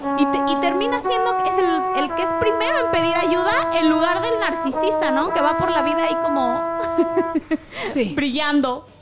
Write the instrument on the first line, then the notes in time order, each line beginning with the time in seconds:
trombone
0.00 C#4
1.03 F#4
2.09 E4
4.74 D#4
5.28 E4